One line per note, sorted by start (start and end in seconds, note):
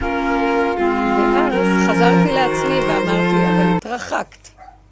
0.00 0.77 A#3
0.00 0.75 C#4
0.00 1.52 F4
0.00 0.76 A#4
0.76 1.52 G#3
0.76 1.52 C4
0.76 1.50 F4
1.50 1.90 F#3
1.50 2.28 C#4
1.50 2.26 A#4
1.50 3.06 A#4
1.90 2.28 F3
2.26 3.03 D#3
2.26 3.05 F#4
2.26 3.78 C5
3.03 3.79 F3
3.03 3.41 F4
3.03 3.79 A4
3.41 3.79 D#4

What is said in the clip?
ואז חזרתי לעצמי ואמרתי, אבל התרחקת.